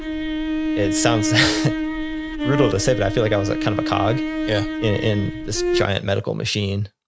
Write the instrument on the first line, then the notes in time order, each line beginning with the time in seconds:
viola
0.00 D#4
2.38 D4
2.76 D#4
5.55 F4